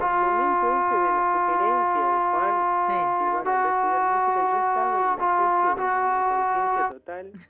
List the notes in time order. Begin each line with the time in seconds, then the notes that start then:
0.00 F4
3.45 F#4
5.19 F4
5.77 F#4